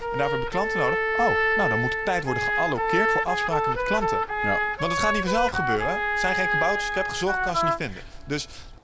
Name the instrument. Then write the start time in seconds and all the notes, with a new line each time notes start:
oboe
0.00 A#4
0.52 A4
2.25 G#4
2.76 A4
3.26 G#4
3.50 A4
3.75 B4
4.00 A4
4.28 G#4
4.78 C#5
5.26 B4
5.53 F#4
5.78 G#4
7.26 F#4
7.53 E4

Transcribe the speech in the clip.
en daarvoor heb ik klanten nodig. Oh, nou dan moet de tijd worden geallokeerd voor afspraken met klanten. Ja. Want het gaat niet vanzelf gebeuren. Het zijn geen kabouters. Ik heb gezocht, kan ze niet vinden. Dus